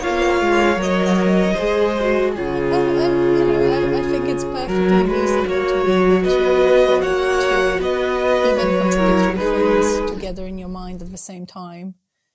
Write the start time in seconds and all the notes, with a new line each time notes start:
0.00 A#3 F4 C#5 F5
0.40 G#3
0.76 F#3 A#4 D#5
1.53 G#4 C5
1.59 G#3
2.00 F#4
2.35 C#3 F4 G#4 C#5
4.67 F#3 F#4 A#4
5.05 G#3 B4
5.46 A#3 C#5
5.86 F#3
6.23 B3 B4 D#5
7.01 A#3 C#5 F#5
7.78 B3 B4 D#5
8.57 F#3 C#5
8.95 E4 A#4
9.36 G#3 D#4 G#4 B4